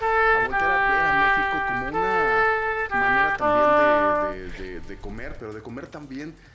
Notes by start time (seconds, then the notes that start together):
0.00 A4
0.51 G4
1.92 A4
2.89 G4
3.39 D4